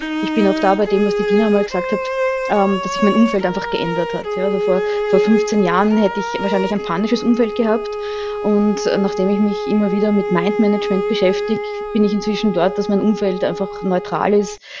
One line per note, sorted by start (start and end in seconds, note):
0.00 0.83 D#4
0.85 1.69 G#4
1.70 2.53 C5
2.53 3.38 C#5
3.39 4.23 A#4
4.23 5.90 G#4
5.90 6.75 A#4
6.76 14.57 G#4